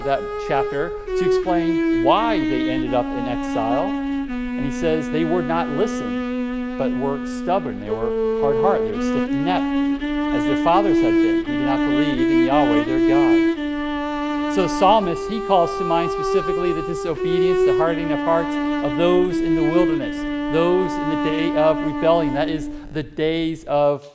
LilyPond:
\new Staff \with { instrumentName = "viola" } { \time 4/4 \tempo 4 = 84 gis'4. fis'8 e'4 dis'4 | cis'2 b2~ | b2. a4~ | a8 b8 cis'4 d'4 e'4 |
d'4 e'8 d'8 e'4 d'4~ | d'4 g'2. | fis'4 d'2 e'4 | d'1 | }